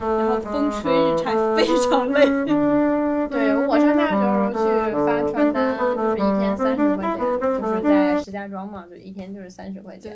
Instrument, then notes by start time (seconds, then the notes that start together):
bassoon
0.00 A3
0.44 G#3
0.82 E3
1.25 A3
1.66 B3
2.08 C#4
2.47 D4
3.29 C#4
3.69 D4
4.09 G3
4.52 A3
4.90 D3
5.36 D4
5.53 C4
5.77 B3
5.95 A3
6.17 G3
6.57 C4
6.76 D4
7.01 E4
7.17 B3
7.40 C4
7.60 A3
7.82 D4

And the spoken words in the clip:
然后风吹日晒非常累。对我上大学的时候去发传单，就是一天三十块钱，就是在石家庄嘛，就一天就是三十块钱。